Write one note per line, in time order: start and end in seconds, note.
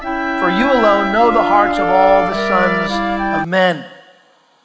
0.00 1.16 C#4
0.00 1.17 E4
0.00 1.73 E5
0.00 1.17 G5
1.17 2.31 D4
1.17 1.75 F4
1.17 2.30 F5
1.75 2.33 A4
1.75 3.44 D5
2.30 3.44 G3
2.30 2.89 A#4
2.30 2.88 E5
2.89 3.44 E4
2.89 3.18 F5
3.18 3.44 G5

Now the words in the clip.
for you alone know the hearts of all the sons of men.